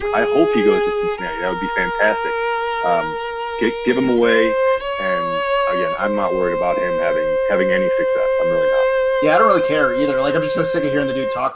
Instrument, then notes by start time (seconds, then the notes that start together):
violin
0.00 G#4
1.17 A#4
4.22 C5
4.80 C#5
6.00 C5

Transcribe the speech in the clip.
I hope he goes to Cincinnati. That would be fantastic. Um, get, give him away. And again, I'm not worried about him having having any success. I'm really not. Yeah, I don't really care either. Like I'm just so sick of hearing the dude talk.